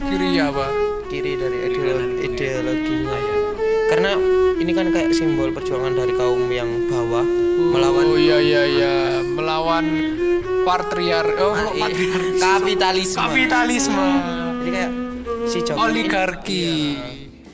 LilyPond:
\new Staff \with { instrumentName = "viola" } { \time 4/4 \tempo 4 = 118 cis'4 gis'4 fis'2~ | fis'4 dis'4 gis'4 a'4 | fis'4 e'2 fis'4~ | fis'4 f'2.~ |
f'2. dis'4 | f'8 fis'8 gis'2 fis'4~ | fis'2 dis'4 cis'4 | b2 ais4 dis'4 | }